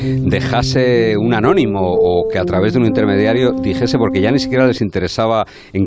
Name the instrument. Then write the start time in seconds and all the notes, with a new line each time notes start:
tuba
0.00 C3
0.93 F3
1.41 G3
1.91 A3
2.37 F3
2.85 C4